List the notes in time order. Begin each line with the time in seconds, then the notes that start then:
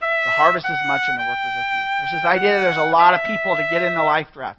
0.01 E5
0.63 F#5
1.18 G5
2.35 F#5
2.98 E5